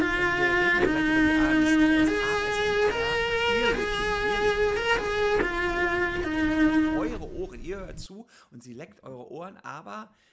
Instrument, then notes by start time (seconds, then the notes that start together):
cello
0.00 F4
0.85 D#4
2.07 G#4
2.90 A#4
3.74 G#4
4.76 A#4
4.97 G#4
5.41 F4
6.23 D#4